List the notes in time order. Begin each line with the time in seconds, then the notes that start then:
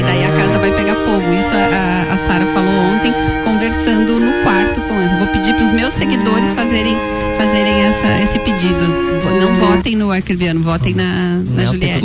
0.00 D#3 G4 A#4 D#5
0.61 D#4
1.20 A#3 D4 F5
1.77 D#3 D#4 G5
3.55 D#4
4.16 D4 F4 G#5
4.74 D#4 G5
5.95 G3 A#5
6.54 G#3 C5 G#5
8.61 C#4 F4 C#5
9.21 F#3 F#4 A#5
9.56 F4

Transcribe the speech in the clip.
E daí a É. casa vai pegar fogo. Isso a, a, a Sara falou ontem, conversando no quarto com eles. Eu vou pedir para os meus seguidores fazerem, fazerem essa, esse pedido. Não votem no arcrebiano, votem na, na Não, Juliette.